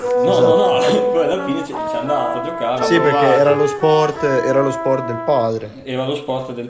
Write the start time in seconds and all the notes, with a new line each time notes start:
0.00 B3
1.35 C#4
1.76 D#4
2.05 E4
2.77 A4
3.45 G#4
3.79 F#4
4.15 E4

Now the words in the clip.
No, no, no, poi alla fine ci è andato a giocare. Sì, perché era lo sport, era lo sport del padre. era lo sport del